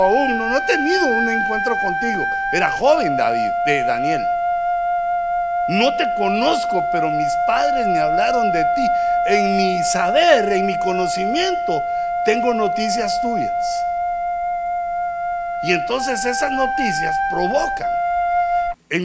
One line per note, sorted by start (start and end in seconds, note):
0.00 2.81 G5
2.83 15.95 F5
15.96 17.80 G5
17.80 18.74 F5